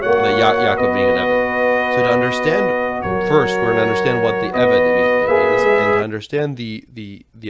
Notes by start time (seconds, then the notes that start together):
0.00 A#3 F#4 C#5 F#5
0.76 B3 B4 D#5
3.01 F#3 A#4 C#5
4.50 B3 B4 D#5
5.27 A#3 G#4 E5
5.63 G#3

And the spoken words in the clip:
that ya- Yaakov being an Eved. So to understand first, we're going to understand what the Eved is, and to understand the the the